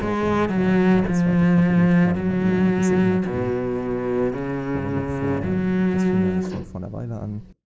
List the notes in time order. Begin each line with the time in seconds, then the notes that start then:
0.00 G#3
0.49 F#3
1.07 F3
2.15 F#3
3.25 B2
4.32 C#3
5.42 F#3